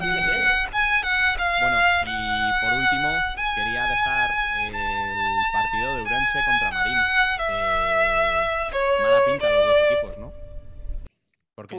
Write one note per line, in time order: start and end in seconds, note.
0.00 0.67 F#5
0.72 1.03 G#5
1.03 1.36 F#5
1.38 2.05 F5
2.06 3.36 F#5
3.36 4.70 G#5
4.72 6.05 A5
6.05 6.71 G#5
6.71 7.38 F#5
7.38 8.71 E5
8.72 9.38 C#5
9.40 10.07 D5